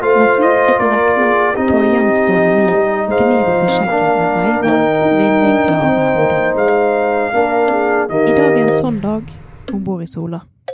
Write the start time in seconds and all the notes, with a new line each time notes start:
0.00 A3 F4 C5 F5
0.41 D#5
0.77 A#3 A#4 D5
1.15 G#4
1.55 C4 D#4 G4 D#5
2.71 G3
3.08 G#3 C5 F5
3.47 F3
3.86 A#3 D4 A#4
4.62 D#3 D#4 G5
5.01 D#4
5.40 D4
5.81 C4 C5
6.15 A#3
6.54 G#3 F5
7.32 A#3 D4 A#4
7.70 G#4
8.08 D#3 A#3 G4 D#5